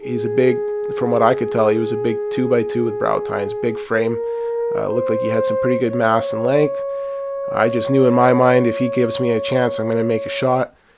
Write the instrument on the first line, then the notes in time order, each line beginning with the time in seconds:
horn
0.00 G#4
3.90 A#4
4.87 C5
5.83 C#5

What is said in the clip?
He's a big from what I could tell, he was a big two by two with brow tines, big frame. Uh, looked like he had some pretty good mass and length. I just knew in my mind if he gives me a chance, I'm going to make a shot.